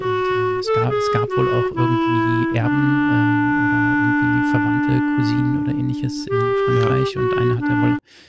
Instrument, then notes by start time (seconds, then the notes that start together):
clarinet
0.00 F#4
0.64 A4
0.87 G#4
1.27 F#4
1.73 E4
2.59 D4
6.27 G4
7.12 F#4
7.57 D4